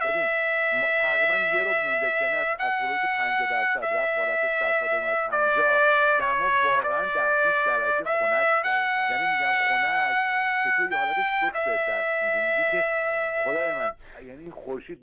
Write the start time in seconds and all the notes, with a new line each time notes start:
0.00 E5
2.58 F#5
3.81 E5
5.31 D5
6.20 C#5
6.83 D5
8.05 E5
8.63 F#5
10.90 G5
11.53 E5